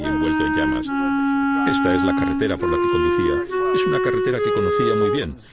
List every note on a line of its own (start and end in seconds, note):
0.00 0.83 D#4
0.83 2.57 C#4
2.58 3.45 F4
3.47 4.34 F#4
4.34 5.19 G#4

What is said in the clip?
y envuelto en llamas. Esta es la carretera por la que conducía. Es una carretera que conocía muy bien,